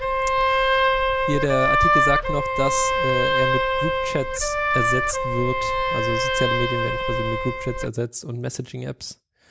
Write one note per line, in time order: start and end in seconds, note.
0.00 1.46 C5
1.49 2.22 D5
2.23 4.40 C5
4.40 5.13 D5
5.13 7.87 C5